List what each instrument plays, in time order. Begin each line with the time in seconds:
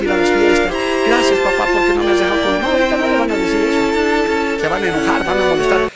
0.00 cello D4, viola F4, violin A#4
0.07 violin F5
0.67 cello E4, viola G4, violin C5 A#5
1.32 cello F4, violin A5
1.66 viola F4
1.96 cello A#3, violin D5 G5
2.31 viola E4
2.46 viola D4
2.61 cello C4, viola E4, violin C5
2.97 violin A#4
3.28 cello C#4, violin A4 A5
3.93 cello D4
4.27 cello C#4
4.59 cello D4, viola D4, violin F#5
4.90 cello C#4, viola E4
5.24 cello B3, viola F#4, violin D5
5.56 cello A3, violin C#5